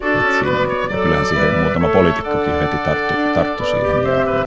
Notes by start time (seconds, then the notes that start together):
0.00 D4 F#4 A4 D5
0.22 C#4
0.44 B3 B4
0.69 C#5
0.88 F#3 A4 D5
1.31 G3 B4 E5
1.79 A3 A4 C#5
2.23 D3 D5 F#5
3.12 D4
3.57 B3 D5
3.80 G4
4.03 C4 C5 E5
4.26 B4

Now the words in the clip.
Että siinä niin kuin, ja kyllähän siihen muutama poliitikkokin heti tarttu, tarttu siihen ja, ja